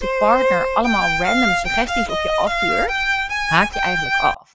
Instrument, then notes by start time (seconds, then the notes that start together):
violin
0.01 C5
0.84 G5
1.24 F5
1.65 G5
1.87 F5
2.08 D#5
2.46 F5
2.87 G5
3.29 G#5
3.72 G5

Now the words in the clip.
je partner allemaal random suggesties op je afvuurt, haak je eigenlijk af.